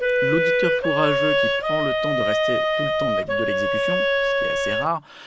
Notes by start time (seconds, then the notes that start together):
0.00 B4
0.81 C#5
1.62 D#5
3.27 C#5